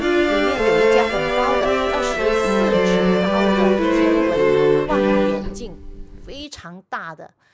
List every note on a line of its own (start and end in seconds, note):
0.00 0.54 D4
0.00 0.28 F4
0.00 0.55 D5
0.00 1.63 F5
0.28 0.55 G4
0.55 1.10 A3
0.55 1.09 A4
0.55 1.10 C5
1.09 1.63 B3
1.09 2.17 G4
1.09 2.17 D5
1.63 1.90 C4
1.63 2.71 E5
1.91 2.16 B3
2.16 2.43 A3
2.16 3.25 A4
2.16 3.24 C5
2.45 2.72 G3
2.71 3.26 F#3
2.71 3.80 D5
3.24 3.77 G3
3.24 3.52 G4
3.24 4.31 B4
3.52 3.78 F#4
3.77 4.32 A3
3.77 4.32 E4
3.77 4.87 C5
4.31 4.88 D3
4.31 4.87 F#4
4.31 4.85 A4
4.87 5.43 G3
4.87 5.41 D4
4.87 5.43 G4
4.87 5.41 B4